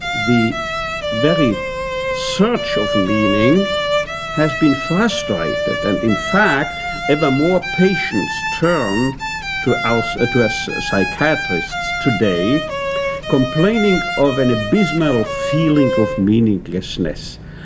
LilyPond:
\new Staff \with { instrumentName = "violin" } { \time 4/4 \tempo 4 = 118 f''4 e''4 d''4 c''4~ | c''4 d''4 cis''4 d''4 | e''2 d''2 | e''4 f''2 g''4 |
a''4 ais''4 a''8 g''8 f''4 | g''4 gis''4 g''4 f''4 | dis''4 cis''4 dis''4 f''4 | dis''4 f''8 dis''8 cis''4 c''4 | }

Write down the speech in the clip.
the very search of meaning has been frustrated, and in fact, ever more patients turn to us, uh, to us psychiatrists today, complaining of an abysmal feeling of meaninglessness,